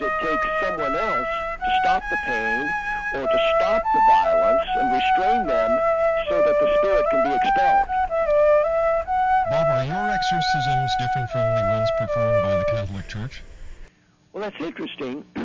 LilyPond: \new Staff \with { instrumentName = "flute" } { \time 4/4 \tempo 4 = 149 dis''2 e''2 | fis''4 gis''2. | e''4. a''4 e''4 fis''8~ | fis''4. e''2 d''8~ |
d''4. e''8 fis''8 g''4 fis''8 | e''8 d''4 e''4 fis''4 e''8~ | e''8 fis''2.~ fis''8 | e''2 d''2 | }